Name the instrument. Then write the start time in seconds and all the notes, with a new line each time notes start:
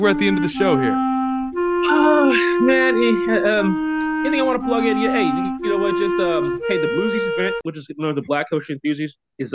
clarinet
0.00 D4
0.51 C4
1.52 F4
3.55 D#4
4.58 C4
5.59 F4
6.59 A#4